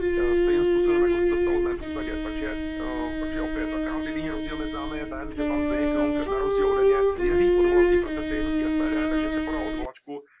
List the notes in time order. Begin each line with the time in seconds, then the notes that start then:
0.00 F4
1.80 D#4
5.36 D4
6.26 G4
7.18 F4
8.05 D#4